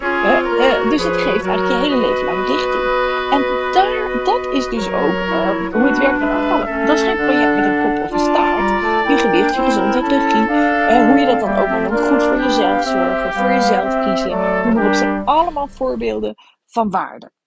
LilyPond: <<
  \new Staff \with { instrumentName = "flute" } { \time 4/4 \tempo 4 = 126 cis''1 | dis''1~ | dis''2 cis''2 | b'4 e''2 fis''4~ |
fis''4 a''4 ais''8 a''8 g''4~ | g''4 a''4 f''2 | e''4 d''4 g''8 f''8 e''4 | f''4 e''4 d''8. c''16 ais'4 | }
  \new Staff \with { instrumentName = "oboe" } { \time 4/4 gis'4 ais'4 b'4 ais'4 | b'1~ | b'2 ais'2 | fis'4 b'4 a'2~ |
a'4 d''2. | c''8 ais'8 a'2. | g'4 f'4 g'2~ | g'2 a'4 g'4 | }
  \new Staff \with { instrumentName = "clarinet" } { \time 4/4 f'4. fis'8 gis'4 fis'4~ | fis'1~ | fis'2. e'4 | d'2 cis'4 d'4~ |
d'4 f'2 e'8 d'8 | e'2 d'4. c'8 | ais8 c'8 d'2 c'4 | g4 c'4 a4 d'4 | }
  \new Staff \with { instrumentName = "bassoon" } { \time 4/4 cis'8 c'8 ais4 f4 fis4 | b1~ | b2 fis2 | b,4 gis4 a4 d4~ |
d4 d'4 g8 a8 ais4 | c'4 cis'4 d'4 d4 | g8 a8 ais4 b4 c'4 | b4 c'4 fis4 g4 | }
>>